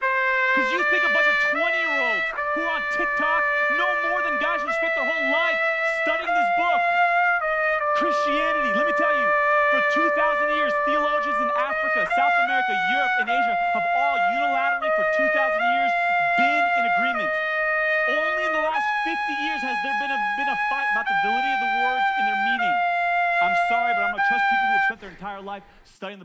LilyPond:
\new Staff \with { instrumentName = "trumpet" } { \time 4/4 \tempo 4 = 77 c''4 d''4 e''4 d''4~ | d''2 e''2 | f''4. dis''8 d''2~ | d''2. dis''8 f''8 |
fis''4 f''2 dis''4 | f''2 dis''2 | gis''2. g''4~ | g''4 f''2 g''4 | }